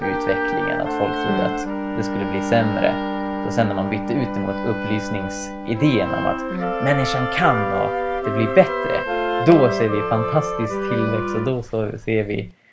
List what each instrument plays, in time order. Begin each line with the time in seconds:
0.00 bassoon A#3, clarinet D4, oboe G4, flute G5
0.81 bassoon A3, oboe C5, flute F#5
1.63 bassoon G3, oboe A#4, flute G5
4.15 oboe B4
5.72 bassoon C4, clarinet E4, oboe C5
6.58 clarinet A4, oboe D5, flute F5
7.39 bassoon B3, clarinet G4
8.21 bassoon C4, oboe C5, flute E5
8.65 bassoon B3
9.04 bassoon A3, clarinet F4, flute F5
9.44 bassoon G3, clarinet G4, flute E5
9.86 bassoon F3, clarinet A4, flute D5
10.68 bassoon G3, clarinet G4, oboe B4
11.09 clarinet F4